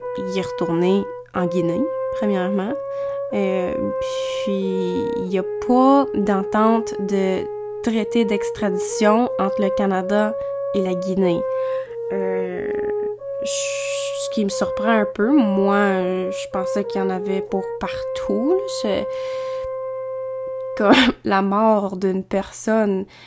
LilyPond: \new Staff \with { instrumentName = "horn" } { \time 4/4 \tempo 4 = 91 b'2 c''2 | cis''4 c''2 ais'4 | gis'1 | ais'4 gis'8 ais'8 c''4 cis''4~ |
cis''4 c''4 ais'4 gis'4 | cis''2 c''4 cis''4~ | cis''4 c''8 ais'8 gis'8 ais'8 c''4~ | c''1 | }